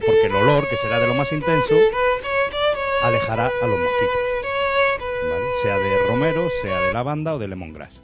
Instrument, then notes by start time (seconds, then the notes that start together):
violin
0.01 A4
0.29 B4
0.57 C#5
1.40 B4
1.67 A4
1.92 B4
2.23 C#5
2.52 D5
2.74 C#5
3.34 B4
4.42 C#5
4.99 B4
6.66 C#5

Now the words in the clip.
Porque el olor, que será de lo más intenso, alejará a los mosquitos. ¿Vale? Sea de romero, sea de lavanda o de lemongrass.